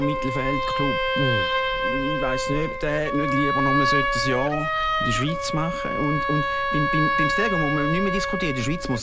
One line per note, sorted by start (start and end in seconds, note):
0.00 3.00 C5
3.03 4.50 C#5
4.50 5.25 D#5
5.26 9.00 C#5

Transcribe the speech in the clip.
Mittelfeldclub. Ich weiß nicht, ob der nicht lieber noch ein Jahr in der Schweiz machen und und beim, beim, beim Stego muss man nicht mehr diskutieren. In der Schweiz muss